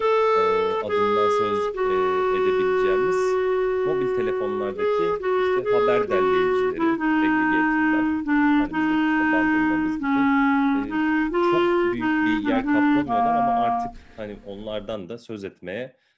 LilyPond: \new Staff \with { instrumentName = "clarinet" } { \time 4/4 \tempo 4 = 138 a'2 gis'2 | fis'1~ | fis'2. gis'4 | fis'4 gis'4 fis'4. e'8 |
dis'2. d'4 | dis'2. cis'4~ | cis'4 dis'4 f'4. dis'8~ | dis'8 d'16 c'16 d'4 ais2 | }